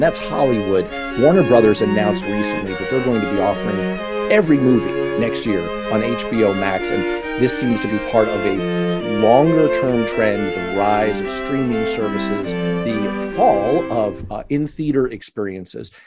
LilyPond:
<<
  \new Staff \with { instrumentName = "violin" } { \time 4/4 \tempo 4 = 135 dis''2 f''8 fis''8 gis''4 | ais''4 gis''4 fis''4 f''8 dis''8~ | dis''2 cis''2~ | cis''16 dis''2 f''4.~ f''16~ |
f''16 g''2 f''4 dis''8.~ | dis''16 d''4 c''4 d''8 e''8 f''8.~ | f''4~ f''16 e''4 f''8. e''4 | d''2 c''2 | }
  \new Staff \with { instrumentName = "violin" } { \time 4/4 c''2 cis''2~ | cis''4 c''4 cis''2~ | cis''4 c''4 gis'2~ | gis'16 c''2 cis''4 ais'8.~ |
ais'4~ ais'16 c''2 a'8.~ | a'16 ais'4 c''4 ais'4 a'8.~ | a'16 g'2 a'8. e'4 | a'4 g'2. | }
  \new Staff \with { instrumentName = "viola" } { \time 4/4 gis'2~ gis'8 fis'8 f'4 | fis'8 f'8 dis'4 ais'4 gis'4 | ais'4 gis'8. fis'16 f'2~ | f'16 gis'2. f'8.~ |
f'16 dis'2 f'4.~ f'16~ | f'1~ | f'16 d'4 c'2~ c'8.~ | c'4 b4 e'2 | }
  \new Staff \with { instrumentName = "cello" } { \time 4/4 gis2 cis'4 cis4 | fis4 gis4 ais8 c'8 cis'4 | fis4 gis4 cis2~ | cis16 gis2 cis'4 d'8.~ |
d'16 dis'8 d'8 c'8 ais8 a4 f8.~ | f16 ais4 a4 ais8 c'8 d'8 a16~ | a16 ais8 g8 c'8. a4 g4 | f4 g4 c2 | }
>>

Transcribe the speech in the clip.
that's Hollywood. Warner Brothers announced recently that they're going to be offering every movie next year on HBO Max. And this seems to be part of a longer term trend, the rise of streaming services, the fall of uh, in theater experiences.